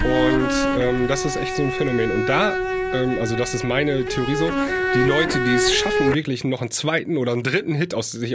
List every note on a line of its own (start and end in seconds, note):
0.00 0.40 D#4
0.40 0.80 C#4
0.81 4.07 F#4
4.07 4.48 G#4
4.48 4.67 C#4
4.67 5.08 F#4
5.08 5.29 F4
5.32 5.71 F#4
5.71 6.12 G#4